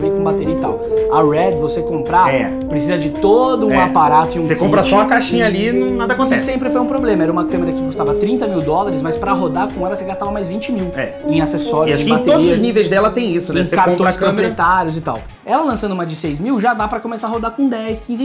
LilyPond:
\new Staff \with { instrumentName = "tuba" } { \time 4/4 \tempo 4 = 134 g4 c'8 ais8 a4 ais4~ | ais4 c'4 d'4 dis'4 | c'4 b4.~ b16 c'4 f16~ | f8. g4 c'4 d'4 dis'16~ |
dis'8. c'4 gis4 cis'4 c'16~ | c'16 ais8 c'4 cis'2~ cis'16~ | cis'4 d'4 ais4 b4 | fis1 | }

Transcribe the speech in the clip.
vem com bateria e tal. A Red, você comprar, É. precisa de todo um É. aparato e um Você kit, compra só a caixinha ali e nada que acontece. sempre foi um problema. Era uma câmera que custava 30 mil dólares, mas pra rodar com ela você gastava mais 20 mil É. em E acessórios, acho em que em todos baterias os níveis dela tem isso, né? em Você cartões proprietários e tal. Ela lançando uma de 6 mil já dá pra começar a rodar com 10, 15